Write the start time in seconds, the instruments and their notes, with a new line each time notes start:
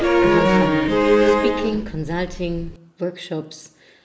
0.00 cello A#3, viola F4, violin A#4 C#5
0.24 cello G#3
0.44 cello F#3, viola D#4
0.64 cello D#3
0.87 cello G#3, violin G#4 C5